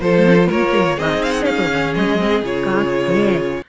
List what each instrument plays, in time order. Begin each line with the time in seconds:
0.00 cello F3, viola F4, violin A4 C5
0.48 cello A#3, violin A#4 C#5
0.96 cello C4, viola D#4, violin G#4 D#5
1.22 violin F5
1.31 violin F#5
1.45 cello C#4, violin F5
1.72 viola C#4
1.95 cello G#3, violin D#5
2.18 viola C4
2.41 cello C#3, viola F4, violin C#5